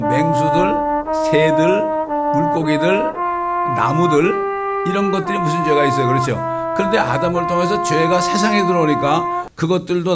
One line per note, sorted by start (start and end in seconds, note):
0.00 1.05 D4
1.05 2.07 D#4
2.07 2.60 D4
2.61 3.13 D#4
3.14 4.19 F4
4.20 5.25 G4
5.25 6.31 F4
6.31 7.34 E4
7.34 9.45 F4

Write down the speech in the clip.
맹수들, 새들, 물고기들, 나무들, 이런 것들이 무슨 죄가 있어요. 그렇죠? 그런데 아담을 통해서 죄가 세상에 들어오니까 그것들도